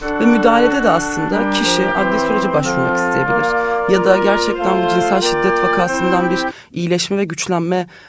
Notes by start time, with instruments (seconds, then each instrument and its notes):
0.00 bassoon D3, clarinet D4, oboe F#4, flute A4
1.31 bassoon G3, oboe G4, flute A#4
1.62 bassoon F3
1.95 bassoon E3, clarinet C4, flute C5
2.62 bassoon F3, oboe F4, flute A4
3.25 clarinet A#3, bassoon A#3, flute D5
3.91 clarinet F4, oboe A#4
4.54 bassoon A3, oboe C5, flute F5
5.20 bassoon A#3, oboe D5, flute G5
5.85 bassoon C4, clarinet E4, oboe C5
6.20 oboe G4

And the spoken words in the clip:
Ve müdahalede de aslında kişi adli sürece başvurmak isteyebilir. Ya da gerçekten bu cinsel şiddet vakasından bir iyileşme ve güçlenme